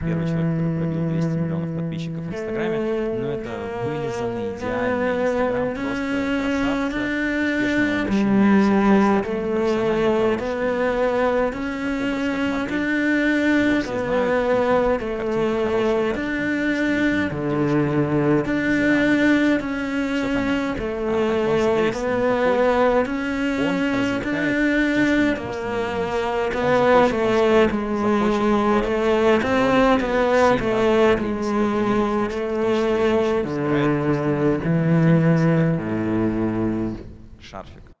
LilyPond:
\new Staff \with { instrumentName = "cello" } { \time 4/4 \tempo 4 = 52 e2 a4 ais4 | b4 cis'4 d'4 g4 | a4 b4 cis'4 d'4 | b4 a4 d'4 d4 |
d'4 cis'4 a4 b4 | cis'4 d'4 ais4 b8 a8 | gis4 a8 c'8 b8 a8 gis4 | a4 d4 e4 a,4 | }